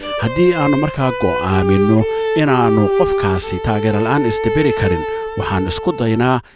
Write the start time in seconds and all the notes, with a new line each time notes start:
0.02 D5
0.23 C5
0.99 B4
1.49 G4
1.99 A4
2.45 G4
3.42 A4